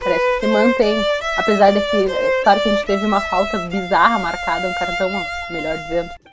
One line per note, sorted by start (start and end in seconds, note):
0.01 0.40 B4
0.40 0.81 C5
0.81 1.21 D5
1.21 1.62 E5
1.65 2.06 D5
2.07 2.44 C5
2.44 2.85 D5
2.86 3.68 E5
3.70 6.17 F5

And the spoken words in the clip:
Parece que se mantém. Apesar de que, é claro que a gente teve uma falta bizarra marcada, um cartão, melhor dizendo,